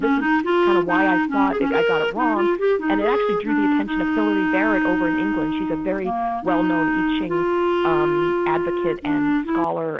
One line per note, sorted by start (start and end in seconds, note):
0.00 0.20 C#4
0.20 0.42 D#4
0.43 0.86 F4
0.86 1.28 D#4
1.28 1.50 C#4
1.50 1.60 G#4
1.60 1.70 C#4
1.70 2.13 A#4
2.16 2.35 D#4
2.35 2.57 F4
2.58 2.79 G4
2.79 3.00 D#4
3.00 3.42 G#4
3.43 3.85 D4
3.85 5.99 D#4
6.02 6.42 A#3
6.42 7.27 D#4
7.27 8.98 F4
9.02 9.44 D4
9.44 9.64 E4